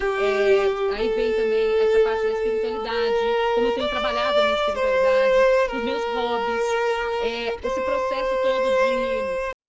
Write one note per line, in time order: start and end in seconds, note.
0.00 0.95 G4
0.97 2.87 A4
2.87 3.79 A#4
3.79 4.74 D5
4.74 5.68 C5
5.68 7.58 A#4
7.63 9.53 C5